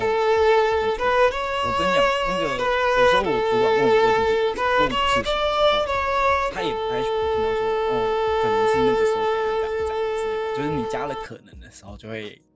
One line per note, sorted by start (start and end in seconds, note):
0.00 0.98 A4
0.98 1.31 B4
1.31 2.58 C#5
2.58 3.23 B4
3.24 4.54 A4
4.57 4.89 B4
4.90 5.23 C#5
5.25 5.86 D5
5.86 6.51 C#5
6.55 11.26 A4